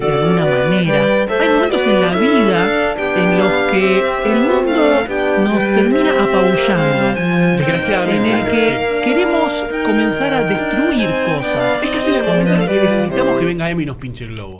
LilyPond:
<<
  \new Staff \with { instrumentName = "violin" } { \time 4/4 \tempo 4 = 142 d''2 g''4 e''4 | d''4 e''4 f''4 g''4 | f''4 e''2 f''4 | g''2 e''2 |
f''4 gis''4 g''4 f''4~ | f''2. g''4~ | g''2 gis''4 g''8 f''8 | dis''4 d''8 dis''16 f''16 d''4 c''4 | }
  \new Staff \with { instrumentName = "clarinet" } { \time 4/4 a'4 b'4 d''4 c''4 | b'4 a'2 g'4~ | g'2. a'4 | g'4 b'4 c''2~ |
c''1 | ais'1~ | ais'2 c''4 d''4~ | d''8 c''4 b'16 a'16 b'4 g'4 | }
  \new Staff \with { instrumentName = "horn" } { \time 4/4 fis'2 b'4 a'4 | fis'4 e'4 d'2~ | d'4 c'2. | d'4 g'2. |
c'4 f'4 dis'2~ | dis'4 d'2 dis'4~ | dis'2. d'4 | dis'8 g'8 gis'8 d'8 g'8 f'8 e'4 | }
  \new Staff \with { instrumentName = "cello" } { \time 4/4 d'8 cis'8 b4 g4 a4 | b4 cis'4 d'4 b4~ | b4 c'4 b4 a4 | b4 g4 c'4. ais8 |
gis8 g8 f4 c'8 ais8 gis4 | ais2. dis'4 | dis4 d'4 c'4 b4 | c'4 f4 g4 c4 | }
>>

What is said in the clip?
de alguna manera. Hay momentos en la vida en los que el mundo nos termina apabullando, Desgraciadamente. en el que sí. queremos comenzar a destruir cosas. Es casi en el momento en el que necesitamos que venga M y nos pinche el globo.